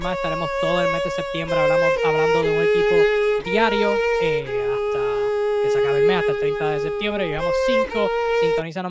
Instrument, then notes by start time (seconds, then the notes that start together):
violin
0.01 C#5
1.47 C5
1.96 A#4
2.43 G#4
3.44 A#4
4.46 G#4
7.38 C5
7.90 A#4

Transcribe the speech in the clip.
más, estaremos todo el mes de septiembre hablamos, hablando de un equipo diario eh, hasta que se acabe el mes hasta el 30 de septiembre. Llevamos cinco. Sintonízanos